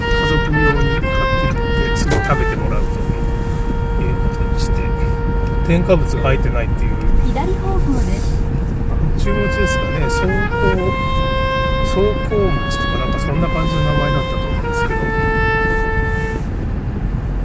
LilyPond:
\new Staff \with { instrumentName = "oboe" } { \time 4/4 \tempo 4 = 117 ais'4 a'8 ais'8 c''4 ais'4 | g'8 a'8 ais'2.~ | ais'1~ | ais'1~ |
ais'2 c''4. ais'8 | gis'8 ais'8 c''2. | cis''2 c''2~ | c''8 ais'8 a'2. | }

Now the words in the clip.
家族用に買っていってすぐ食べてもらうということにして添加物が入ってないっていう。左方向で。す。中餅ですかね。走行走行餅とかなんかそんな感じの名前だったと思うんですけど。